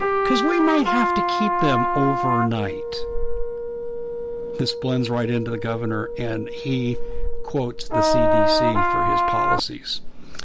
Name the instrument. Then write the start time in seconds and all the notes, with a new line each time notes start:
trombone
0.00 G4
0.85 F4
2.49 A#4
7.91 D#4
8.75 F4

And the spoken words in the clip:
because we might have to keep them overnight. This blends right into the governor, and he quotes the CDC for his policies.